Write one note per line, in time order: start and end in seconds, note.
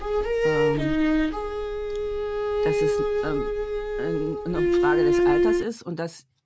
0.00 0.25 G#4
0.25 0.77 A#4
0.77 1.31 D#4
1.31 4.55 G#4
4.55 5.63 F4